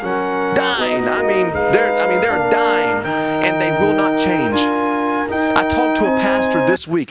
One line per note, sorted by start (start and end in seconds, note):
0.00 0.77 F#3
0.00 0.77 C#4
0.00 0.75 A#4
0.00 0.78 F#5
0.75 1.15 B3
0.75 2.28 D#4
0.75 1.50 F#4
0.75 1.54 D#5
1.16 1.51 A#3
1.51 2.26 G#3
1.51 2.28 B4
1.51 3.04 F5
2.28 3.03 A#3
2.28 3.03 D4
2.28 6.03 A#4
3.03 3.78 D#3
3.03 4.51 D#4
3.03 4.52 G5
3.79 4.51 D#4
4.51 5.26 D4
4.51 5.26 F4
4.51 5.27 G#5
5.29 6.76 D#4
5.29 6.04 D#4
5.29 6.02 G5
6.02 6.76 C4
6.02 6.76 C5
6.02 6.76 G#5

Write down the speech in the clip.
Dying. I mean, they're I mean they're dying and they will not change. I talked to a pastor this week.